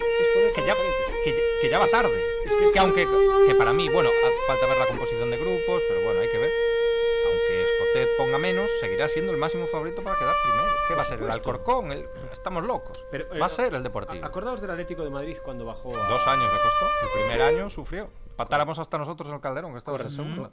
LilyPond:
\new Staff \with { instrumentName = "viola" } { \time 4/4 \tempo 4 = 109 ais'4 c''4 ais'2~ | ais'8 gis'8 g'2 ais'4 | c''4 ais'2.~ | ais'1~ |
ais'2~ ais'16 d''4.~ d''16~ | d''16 c''2.~ c''8.~ | c''1~ | c''4 d''2 c''8 ais'8 | }